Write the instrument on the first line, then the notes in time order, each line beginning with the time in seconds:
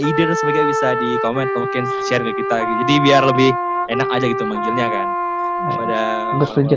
trombone
0.02 A4
1.33 G4
2.58 F4
3.91 G4
4.54 F4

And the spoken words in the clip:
ide dan sebagainya bisa di komen atau mungkin share ke kita. Jadi biar lebih enak aja gitu manggilnya kan. Pada Gue setuju